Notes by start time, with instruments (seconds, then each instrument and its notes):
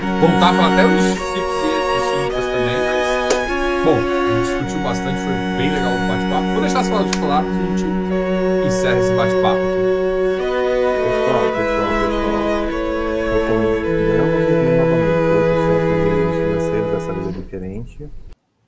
0.00 cello F#3, viola C#4, violin A#4 F#5
1.14 cello A#3, viola F#4, violin C#5 A#5
2.29 cello B3, violin D#5 G#5
3.47 cello C#4, viola F4, violin C#5
4.07 violin F#5
4.62 cello F#3, viola C#4, violin A#4
8.09 viola F#4, violin C#5
10.37 cello B3, violin B4 D#5
10.95 cello A3
11.53 cello G#3, viola E4, violin E5
12.09 violin D#5
12.70 cello A3, violin C#5
13.27 violin A4
13.83 cello E3, violin B4
14.98 violin G#4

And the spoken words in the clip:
voltar a falar até dos FIPS e dos FINFRAs também, mas bom, a gente discutiu bastante, foi bem legal o bate-papo. Vou deixar as palavras palavras e a gente encerra esse bate-papo aqui. Pessoal, pessoal, pessoal. Recomendamos e recomendo novamente. Oito séculos de delírios financeiros, dessa vez é diferente.